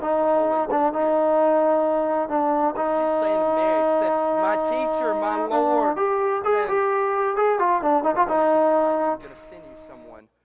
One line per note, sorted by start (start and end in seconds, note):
0.00 0.69 D#4
0.70 0.92 D4
0.92 2.28 D#4
2.28 2.74 D4
2.76 5.50 D#4
5.50 5.96 D4
5.96 6.41 G4
6.44 6.67 G#4
6.68 7.36 G4
7.36 7.59 G#4
7.59 7.81 F4
7.81 8.03 D4
8.03 8.14 D#4
8.15 8.27 F4
8.28 9.19 D#4